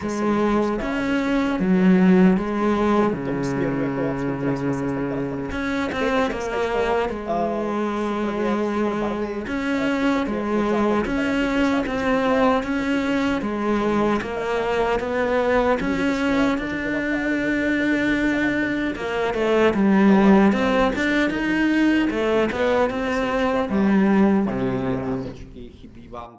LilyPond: \new Staff \with { instrumentName = "cello" } { \time 4/4 \tempo 4 = 76 gis4 cis'4 fis4 gis4 | cis2. cis'8 c'8 | ais4 gis2. | cis'4 gis4 cis'4 c'4 |
cis'4 gis4 ais4 b4 | cis'4 d'2. | ais8 a8 g4 c'8 d'8 dis'4 | a8 b8 c'4 g4 c4 | }